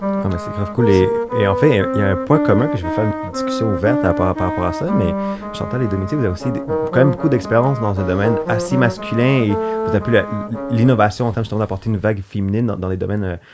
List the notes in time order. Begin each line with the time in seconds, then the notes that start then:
0.00 G3
0.26 G#3
0.76 A#3
1.28 B3
1.78 C4
2.28 D4
2.82 D#4
3.32 C4
3.82 D4
4.34 D#4
4.86 G3
5.40 G#3
6.38 C#3
6.67 D#3
6.90 F3
7.17 C#3
7.42 G#3
7.95 C#3
8.21 D#3
8.44 F3
8.69 F#3
8.96 G#3
9.47 A3
9.99 G#3
10.52 C#3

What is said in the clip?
Ah, mais c'est grave cool. Et, et, en fait, il y a un point commun que je vais faire une discussion ouverte par, rapport à ça, mais Chantal et Dominique, vous avez aussi quand même beaucoup d'expérience dans un domaine assez masculin et vous avez pu l'innovation en termes justement d'apporter une vague féminine dans, des domaines